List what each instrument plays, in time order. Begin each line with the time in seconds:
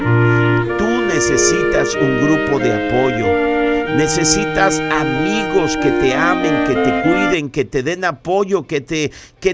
0.00 tuba A#2, viola D4, clarinet F4, trumpet A#4
0.63 tuba A#3, viola F4, clarinet A#4, trumpet D5
1.29 tuba G#3
1.92 tuba G3, viola D#4, trumpet D#5
2.57 tuba G#3, clarinet C5, trumpet F5
3.21 tuba A#3, viola D4, clarinet A#4
3.84 tuba D#3, viola D#4, trumpet G5
5.14 tuba D#4
5.76 tuba D4, viola F4
6.07 tuba C4, viola D#4, clarinet D#5
6.39 tuba A#3, viola D4
6.72 tuba A3, viola C4, trumpet F5
7.01 tuba B3, viola D4
7.08 clarinet D5